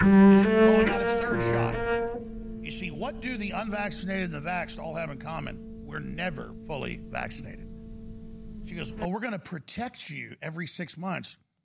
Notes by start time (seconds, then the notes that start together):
0.01 G3
0.44 A3
0.88 A#3
1.31 A#2
1.72 A#3
2.15 A3